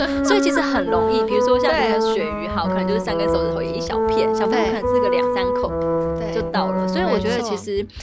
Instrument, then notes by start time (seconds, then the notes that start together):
bassoon
0.00 C#4
0.85 A3
1.27 B3
1.76 A3
2.17 G#3
2.63 F#3
3.04 E3
3.89 A3
4.79 B3
5.66 E3
6.53 F#3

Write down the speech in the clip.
所以其实很容易，比如说像你看鳕鱼，好，可能就是三根手指头也一小片，小朋友可能吃个两三口，对，就到了。所以我觉得其实